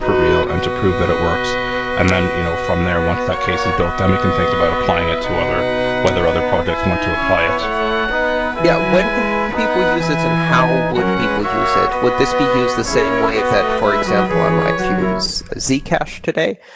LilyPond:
<<
  \new Staff \with { instrumentName = "oboe" } { \time 4/4 \tempo 4 = 126 b'4 dis''2.~ | dis''2. cis''4 | dis''2. fis''4~ | fis''2 gis''2 |
fis''2 gis''2 | fis''4 gis''2 fis''4 | e''4 dis''2 cis''4 | dis''4 e''8 dis''8 cis''2 | }
  \new Staff \with { instrumentName = "viola" } { \time 4/4 fis'4 b'2.~ | b'2. cis''4 | b'1~ | b'2. cis''4~ |
cis''4 b'2.~ | b'2. ais'8 b'8 | cis''4 b'2 gis'8 ais'8 | b'2.~ b'8 ais'8 | }
  \new Staff \with { instrumentName = "trombone" } { \time 4/4 dis'4 fis'2.~ | fis'1~ | fis'2~ fis'8 e'8 dis'4~ | dis'2 e'2~ |
e'4 dis'4 e'2 | dis'4 e'4 dis'4 cis'4 | fis'2. e'4 | fis'4 e'8 fis'8 gis'4 fis'8 e'8 | }
  \new Staff \with { instrumentName = "cello" } { \time 4/4 b,1~ | b,2 b4 ais4 | b2. b,4~ | b,4 b4 e'8 dis'8 cis'8 b8 |
a4 b4 e8 fis8 gis4 | b4 e2 fis8 gis8 | ais4 b2 cis'4 | b8 a8 gis8 fis8 e4 fis4 | }
>>